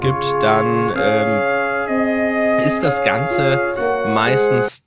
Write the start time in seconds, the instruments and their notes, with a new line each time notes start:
0.00 tuba C#3, trombone F4, horn G#4, trumpet C#5
0.94 tuba C#4, trombone G#4, horn C#5, trumpet F5
1.87 tuba C4, trumpet D#5, horn D#5
2.81 tuba C#4, horn C#5, trumpet F5
3.29 tuba F4
3.75 tuba A#3, trombone F#4, trumpet F#5
4.23 tuba G#3, trombone G#4, horn C5